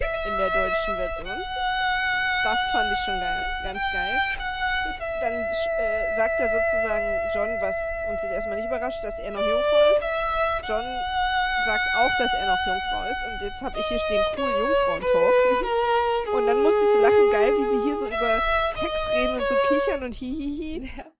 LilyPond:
\new Staff \with { instrumentName = "violin" } { \time 4/4 \tempo 4 = 96 e''2 fis''2~ | fis''2 g''4 fis''4 | e''1~ | e''2. d''4 |
e''4 fis''2.~ | fis''2 dis''4 cis''4 | b'4 ais'4 gis'2~ | gis'4 e''4 dis''4 cis''4 | }